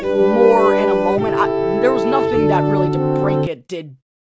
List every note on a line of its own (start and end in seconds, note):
0.00 1.15 G3
0.00 1.18 D4
0.00 2.32 G4
0.00 1.18 B4
1.16 2.32 C#3
1.16 2.33 E4
1.16 3.47 A4
2.34 3.47 D3
2.34 2.92 D4
2.34 3.47 F#4
2.92 3.47 C4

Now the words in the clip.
more in a moment. I, there was nothing that really DeBrincat did